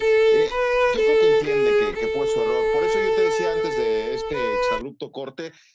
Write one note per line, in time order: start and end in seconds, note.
0.00 0.48 A4
0.50 0.96 B4
0.96 1.44 A4
1.45 1.93 G#4
1.94 4.32 A4
4.32 4.80 B4